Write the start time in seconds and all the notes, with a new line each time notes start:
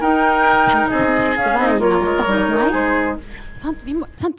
0.00 D#4 A#4 G5
0.87 C4 G#4 D#5
1.36 C#4 F5
1.58 C4 D#4 D#5
1.78 A#3 F4 A#4 C#5
2.04 G#3
2.26 G3 D#4
2.48 D#3
2.71 G#3 G#4 C5